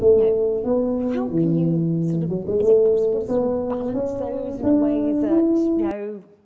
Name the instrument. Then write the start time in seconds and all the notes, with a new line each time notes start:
tuba
0.00 A3
0.64 B3
1.30 E3
2.28 F#3
2.47 G#3
2.61 A3
3.28 B3
3.93 C#4
4.62 D4
5.26 E4